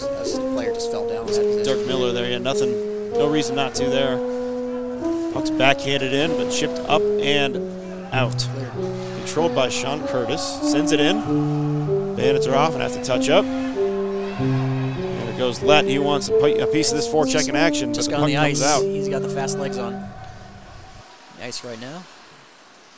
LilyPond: \new Staff \with { instrumentName = "tuba" } { \time 4/4 \tempo 4 = 96 cis'8 c'8 ais4 gis4 fis4 | gis4 ais4 b2 | e'8 dis'8 cis'4 b4 gis4 | fis4 b,4 fis4 b4 |
cis'4 d'4 d4 g8 a8 | b4 c'4 g4 c4 | fis4 g4 a4 ais8 c'8 | d'4 d4 g2 | }